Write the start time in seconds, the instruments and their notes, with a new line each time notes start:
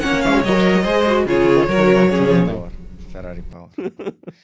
0.00 cello A#3, viola C#4, violin C#5 F#5
0.21 cello G#3, violin F5
0.44 cello F#3, viola A#4, violin D#5
0.82 cello G#3, viola G#4, violin C5
1.06 viola F#4
1.25 cello C#3, viola F4, violin G#4 C#5
1.67 cello F#3, viola F#4, violin A#4
2.08 viola C#4, violin G#4
2.27 cello F3